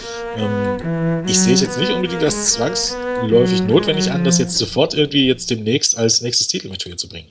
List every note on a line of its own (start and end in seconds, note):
0.00 0.39 A#3
0.39 0.80 B3
0.83 1.23 E3
1.23 1.64 F#3
1.66 2.05 B3
2.05 2.26 A#3
2.28 2.48 G#3
2.49 2.88 A#3
2.88 3.29 B3
3.30 3.71 F#3
3.72 3.91 G#3
3.91 4.12 F#3
4.12 4.54 F3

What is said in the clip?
ähm, ich sehe es jetzt nicht unbedingt als zwangsläufig notwendig an, das jetzt sofort irgendwie jetzt demnächst als nächstes Titelmatch zu bringen.